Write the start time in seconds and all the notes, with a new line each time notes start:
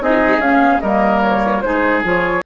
0.00 C4 D#4 G#4 D#5
0.38 C#4 F5
0.80 G3 A#3 A#4 D#5
1.22 C#5
1.61 G#3 D#4 G#4 C5
2.03 F3 F4 C#5